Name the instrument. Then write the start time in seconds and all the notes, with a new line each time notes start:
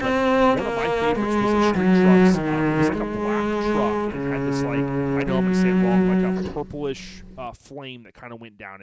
cello
0.00 C4
0.58 A#3
1.16 G#3
1.75 F#3
2.34 D#3
2.93 G#3
4.12 C#3
5.26 F#3